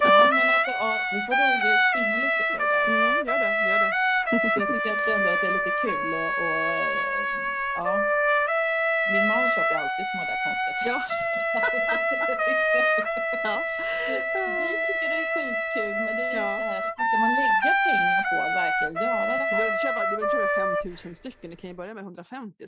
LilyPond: \new Staff \with { instrumentName = "trumpet" } { \time 4/4 \tempo 4 = 92 d''8 e''8 fis''4 g''8 fis''8 e''4 | d''4 e''4 fis''8 e''8 d''4~ | d''4 cis''2. | d''4 e''2 fis''4~ |
fis''4 e''2 dis''4 | e''1~ | e''2 a''4 g''4 | fis''4 e''2 d''4 | }